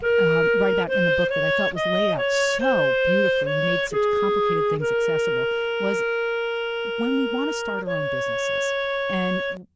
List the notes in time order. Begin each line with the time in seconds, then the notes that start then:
0.02 A#4
0.88 C5
1.29 C#5
1.75 D#5
2.17 C#5
2.60 C5
3.45 C#5
3.91 G#4
4.79 A#4
7.86 C#5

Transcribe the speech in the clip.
um, write about in the book that I thought was laid out so beautifully, you made such complicated things accessible, was when we want to start our own businesses and